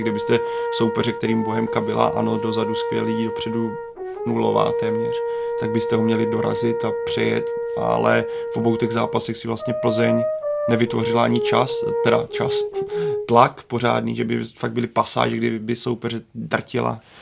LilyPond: \new Staff \with { instrumentName = "horn" } { \time 4/4 \tempo 4 = 144 ais'2. a'4 | ais'1~ | ais'4. fis'8 gis'8 ais'4.~ | ais'1~ |
ais'1~ | ais'2. dis''4~ | dis''4 d''4 ais'4 gis'4 | ais'4. gis'4 g'8 gis'4 | }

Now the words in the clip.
kde byste soupeře, kterým Bohemka byla, ano, dozadu skvělý, dopředu nulová téměř, tak byste ho měli dorazit a přejet, ale v obou těch zápasech si vlastně Plzeň nevytvořila ani čas, teda čas, tlak pořádný, že by fakt byly pasáže, kdyby by soupeře drtila.